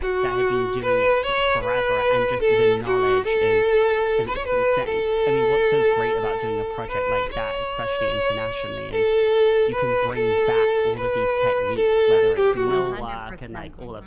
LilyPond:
\new Staff \with { instrumentName = "violin" } { \time 4/4 \tempo 4 = 148 fis'2 b'4 cis''4 | b'2 a'4 fis'4 | a'2~ a'8 b'16 cis''16 b'4 | a'1~ |
a'4 b'4 cis''2~ | cis''2 a'2 | b'4 a'2 b'4~ | b'4 a'4. g'8 fis'4 | }